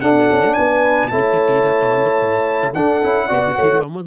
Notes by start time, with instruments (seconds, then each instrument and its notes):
0.00 trombone D4, tuba D4, horn A4, trumpet F#5
0.30 tuba C#4
0.53 tuba B3, horn B4, trumpet G#5
1.07 tuba A3, trombone E4, horn C#5, trumpet A5
2.74 trombone D4, tuba D4, horn A4, trumpet F#5
3.02 tuba C#4, trombone E4
3.26 tuba B3, trombone F#4, horn D5
3.55 tuba A3, horn C#5